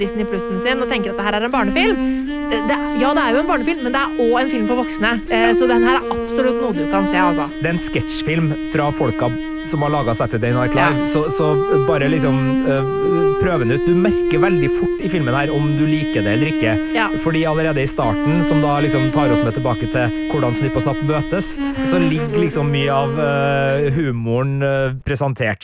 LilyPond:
\new Staff \with { instrumentName = "viola" } { \time 4/4 \tempo 4 = 80 ais2 c'4 d'4~ | d'4 dis'2 f'4 | ais4 d'4 dis'2~ | dis'2 d'4 g'4 |
c'4 g'4 f'2 | dis'1 | d'4 dis'8 d'8 dis'2~ | dis'8. cis'16 c'8 ais16 gis16 ais2 | }